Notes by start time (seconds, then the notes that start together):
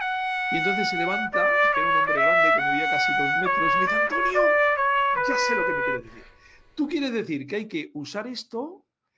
0.00 F#5
1.32 D5
1.73 C#5
2.06 D5
2.16 E5
2.58 F#5
3.45 C#5
3.87 D5
4.10 C#5
4.34 D5
4.76 C#5
5.15 B4